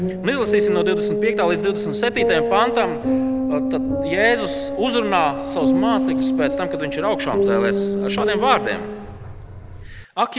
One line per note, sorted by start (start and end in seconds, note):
0.00 0.43 F#3
0.43 2.14 G#3
2.17 3.03 A#3
3.03 3.89 C4
3.89 5.59 C#4
5.59 6.44 C4
6.44 7.30 C#4
7.32 8.16 G3
8.16 9.02 G#3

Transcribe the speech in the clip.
un izlasīsim no 25. līdz 27. pantam. Tad Jēzus uzrunā savus mācekļus pēc tam, kad viņš ir augšām cēlēs ar šādiem vārdiem: Ak,